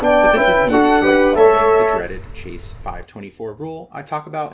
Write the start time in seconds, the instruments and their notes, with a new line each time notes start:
0.00 tuba B3, trombone D4, flute D5, violin G5
0.35 tuba C#4, trombone E4, flute B4
0.68 tuba D4, trombone F#4, flute A4, violin F#5
1.02 trombone G4, flute B4
1.35 tuba A3, trombone A4, flute C#5, violin E5